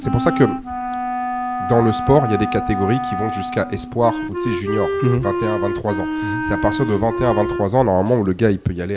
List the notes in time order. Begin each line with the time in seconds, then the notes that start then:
0.00 C4
0.62 B3
3.99 D#4
4.31 F4
4.63 G4
5.19 F4
5.84 D#4
7.06 F4